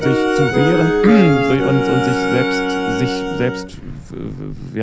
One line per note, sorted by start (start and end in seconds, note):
0.00 0.36 D#4
0.00 0.49 F#4
0.00 0.52 A#4
0.00 1.06 F#5
0.36 0.49 A#3
0.49 0.78 B3
0.49 1.02 D#4
0.49 1.57 G#4
0.78 1.05 G#3
1.05 3.68 C#4
1.05 1.30 C#4
1.05 1.57 F5
1.30 1.57 C#3
1.57 3.68 F#3
1.57 3.68 A#4
1.57 3.68 F#5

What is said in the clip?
sich zu wehren und, und sich selbst, sich selbst, wie